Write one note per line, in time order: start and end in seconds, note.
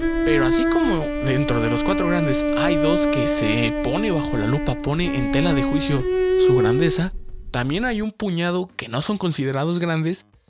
0.00 0.99 E4
0.99 4.99 D4
5.03 5.99 C#4
5.99 6.99 F#4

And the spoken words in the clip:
Pero así como dentro de los cuatro grandes hay dos que se pone bajo la lupa, pone en tela de juicio su grandeza, también hay un puñado que no son considerados grandes